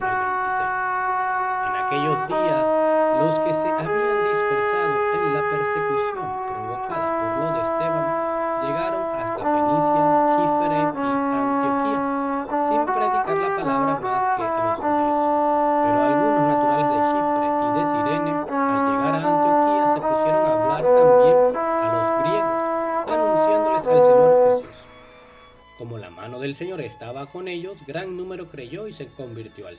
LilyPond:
\new Staff \with { instrumentName = "trombone" } { \time 4/4 \tempo 4 = 78 fis'2. dis'4~ | dis'4 gis'2. | fis'4 e'2.~ | e'16 d'2 cis'4.~ cis'16~ |
cis'16 d'8 fis'8 g'8 cis'8 fis'8 e'8 d'8.~ | d'1 | cis'4 d'4 dis'4 b4 | e'2 dis'4 b4 | }